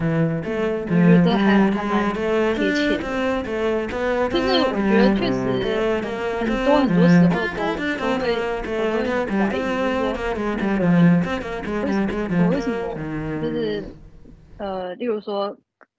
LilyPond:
\new Staff \with { instrumentName = "cello" } { \time 4/4 \tempo 4 = 139 e4 a4 f4 g4 | gis4 a4 d'4 c'4 | a4 b4 c'4 g4 | c4 a4 ais4 c'4 |
f4 f'8 e'8 d'8 c'8 ais4 | a4 b8 g8 c'4. ais8 | gis8 g8 f4 c'8 ais8 gis8 g8 | gis8 f8 ais4 dis2 | }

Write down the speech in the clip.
嗯，我觉得还还蛮贴切的，就是我觉得确实很很多很多时候都都会我都会很怀疑，就是说那个为我为什么就是呃，例如说